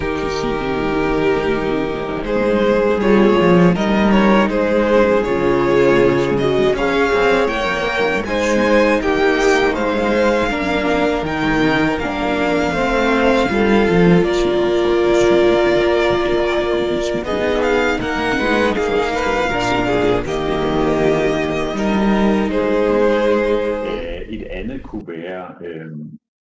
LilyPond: <<
  \new Staff \with { instrumentName = "violin" } { \time 4/4 \tempo 4 = 80 ais'2. c''4 | cis''4 dis''8 cis''8 c''4 cis''4~ | cis''8 dis''8 f''4 g''4 gis''4 | g''4 f''2 g''4 |
f''2. d''4~ | d''2. dis''8 f''8 | fis''4 f''2 dis''4~ | dis''2 c''2 | }
  \new Staff \with { instrumentName = "violin" } { \time 4/4 g'2. gis'4~ | gis'4 ais'4 gis'2~ | gis'4 cis''2 c''4 | g'4 c''4 ais'2~ |
ais'4 c''4 a'4 ais'4~ | ais'2. gis'4 | ais'8 b'8 gis'8 b'8 ais'8 gis'8 g'4~ | g'4 ais'4 gis'2 | }
  \new Staff \with { instrumentName = "viola" } { \time 4/4 dis'1 | f'4 dis'2 f'4~ | f'8 fis'8 gis'4 ais'4 dis'4~ | dis'2 d'4 dis'4 |
d'4 c'4 f'2~ | f'2. dis'4~ | dis'2 d'4 ais4~ | ais4 dis'2. | }
  \new Staff \with { instrumentName = "cello" } { \time 4/4 dis2. gis4 | g8 f8 g4 gis4 cis4~ | cis4 cis'8 c'8 ais4 gis4 | ais4 gis4 ais4 dis4 |
ais4 a4 g8 f8 ais4~ | ais2. b4 | ais8 gis8 ais4 ais,4 dis4~ | dis4 g4 gis2 | }
>>